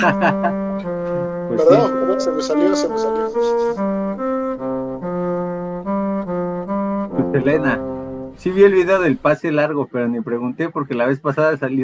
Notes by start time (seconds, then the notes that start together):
0.00 G3
0.82 F3
1.67 C4
2.50 D4
2.87 A3
3.33 A#3
3.75 G3
4.16 C4
4.57 C3
5.00 F3
5.84 G3
6.25 F3
6.66 G3
7.09 F2
7.48 C3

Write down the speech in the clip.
Pues perdón, perdón, se me salió, se me salió. Luz Elena, sí vi el video del pase largo, pero ni pregunté porque la vez pasada salí